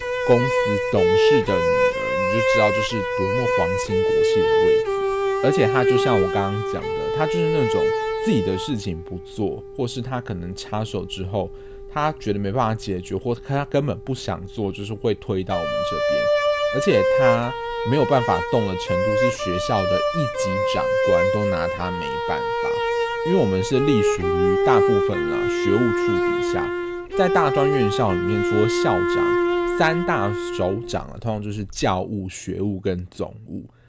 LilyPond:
\new Staff \with { instrumentName = "violin" } { \time 4/4 \tempo 4 = 62 b'4 a'8 b'8 c''4 b'4 | a'4 g'2 a'4~ | a'4 g'2.~ | g'1 |
d''4. c''8 ais'4. c''8 | d''4 c''4. ais'4.~ | ais'8 gis'8 g'4 f'2 | g'4 f'2. | }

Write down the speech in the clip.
公司董事的女儿，你就知道这是多么皇亲国戚的位置。而且他就像我刚刚讲的，他就是那种自己的事情不做，或是他可能插手之后，他觉得没办法解决，或他根本不想做，就是会推到我们这边。而且他没有办法动的程度，是学校的一级长官都拿他没办法。因为我们是隶属于大部分啦学务处底下，在大专院校里面做校长。三大首长啊，通常就是教务、学务跟总务。